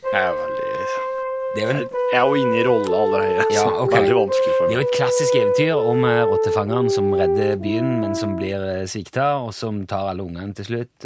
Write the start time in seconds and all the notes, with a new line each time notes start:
0.03 C5
1.91 B4
2.86 A4
3.83 G4
4.27 C5
4.78 B4
5.71 A4
6.66 G4
7.59 E4